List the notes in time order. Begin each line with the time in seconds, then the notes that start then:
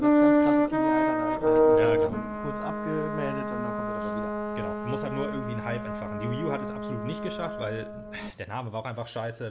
0.00 D4
0.70 D#4
1.40 D#3
2.10 G#3